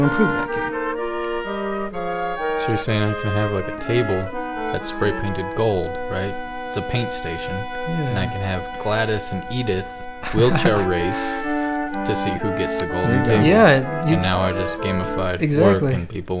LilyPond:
<<
  \new Staff \with { instrumentName = "flute" } { \time 4/4 \tempo 4 = 126 ais'4. c''8 d''4 dis''4 | f''4 g''4 dis''2 | e''4 fis''4 gis''2 | fis''1~ |
fis''1~ | fis''2 g''2 | fis''4 g''4 e''4 fis''4~ | fis''4 e''4 d''4 c''8 b'8 | }
  \new Staff \with { instrumentName = "oboe" } { \time 4/4 f'4 g'8 a'8 ais'2 | cis''2 c''2 | gis'4 b'4. a'8 b'4~ | b'1~ |
b'1~ | b'2. a'4~ | a'4 b'4 a'2~ | a'4 gis'8 a'8 b'8 gis'8 e'4 | }
  \new Staff \with { instrumentName = "clarinet" } { \time 4/4 d'4 dis'4 f'4 g'4 | gis'4 ais'4 gis'4. dis'8 | cis'4 dis'4 e'2 | dis'1~ |
dis'1~ | dis'2 e'2 | d'2 cis'4 d'4~ | d'8 cis'8 b4. e'4 d'8 | }
  \new Staff \with { instrumentName = "bassoon" } { \time 4/4 ais,4 ais2 g4 | f4 dis4 gis2 | cis'4 b8 a8 gis8 fis8 e4 | b1~ |
b1~ | b2 e'4 cis'4 | d'4 g4 a4 d4~ | d4 e8 fis8 gis8 e8 a4 | }
>>